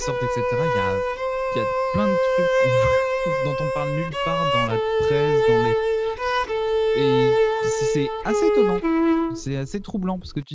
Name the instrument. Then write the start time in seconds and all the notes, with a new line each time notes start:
violin
0.00 B4
1.16 C5
4.12 C#5
4.69 A4
6.17 B4
6.47 A4
8.26 G#4
8.82 E4